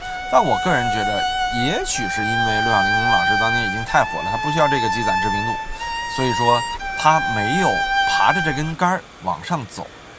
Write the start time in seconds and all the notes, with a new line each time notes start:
0.00 F#5
1.93 G5
3.87 A5
5.79 A#5
6.79 G5